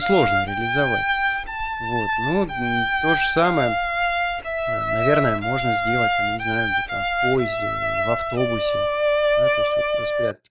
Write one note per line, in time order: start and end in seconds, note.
0.00 0.46 F5
0.46 1.44 G5
1.46 2.45 A5
2.48 3.42 G5
3.42 4.41 F5
4.44 5.41 E5
5.41 6.38 F5
6.38 6.88 G5
6.88 7.37 F5
7.38 8.36 E5
8.37 10.31 D5